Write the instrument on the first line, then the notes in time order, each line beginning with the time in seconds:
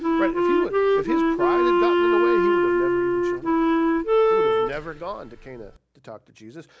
clarinet
0.00 E4
0.32 F4
0.70 G4
1.04 E4
1.36 F4
3.42 E4
4.04 A4